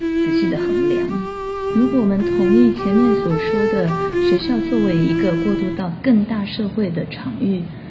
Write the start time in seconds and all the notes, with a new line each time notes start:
0.00 E4
0.55 F4
1.08 G4
2.20 F4
2.77 G4
3.30 A4
3.88 G4
4.12 F4
4.41 E4